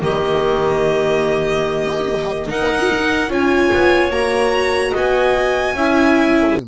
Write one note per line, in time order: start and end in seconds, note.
0.00 2.48 D#3
0.00 2.47 A#3
0.00 2.48 G4
0.00 2.49 D#5
2.47 3.29 D#4
2.47 3.30 A#4
2.47 3.32 F#5
3.29 3.70 C#4
3.29 4.10 F4
3.29 4.91 C#5
3.29 4.11 G#5
3.72 4.10 B3
4.10 4.92 A#3
4.10 5.74 F#4
4.10 4.93 A#5
4.91 5.73 B3
4.91 5.73 D#5
4.91 6.59 G#5
5.73 6.55 C#4
5.73 6.59 E4
5.73 6.58 E5